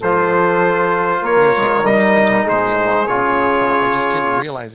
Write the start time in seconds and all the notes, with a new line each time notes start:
0.00 F3 F4 A4 C5
1.21 A#3 A#4 C#5
1.56 G#3
1.83 G3 D#4 D#5
2.43 G#3 G#4 C5
3.07 C#3 F4 C#5